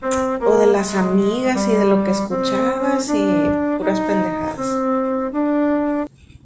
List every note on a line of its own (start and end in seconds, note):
0.01 0.39 C4
0.40 0.75 A#3
0.75 1.51 G#3
1.54 2.29 G3
2.29 3.05 C4
3.06 3.80 D4
3.80 4.56 D#4
4.56 5.32 C4
5.32 6.07 D4